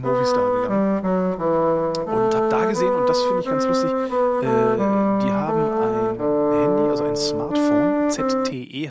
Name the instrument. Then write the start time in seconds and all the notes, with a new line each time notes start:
bassoon
0.03 B3
0.68 G3
1.02 F#3
1.37 E3
2.05 A3
2.73 B3
3.44 C4
4.09 B3
4.43 A3
4.77 G3
5.45 A3
6.18 D3
7.48 D4
8.16 C4